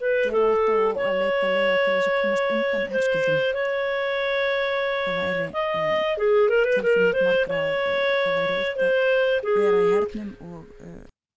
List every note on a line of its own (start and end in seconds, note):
0.00 0.31 B4
0.31 0.95 A4
0.95 2.90 C#5
2.90 3.54 C5
3.54 5.49 C#5
5.53 6.17 D#5
6.17 6.49 G#4
6.49 6.64 A#4
6.64 6.81 B4
6.82 7.13 A#4
7.13 7.45 C5
7.48 8.75 C#5
8.75 9.41 C5
9.42 10.08 G#4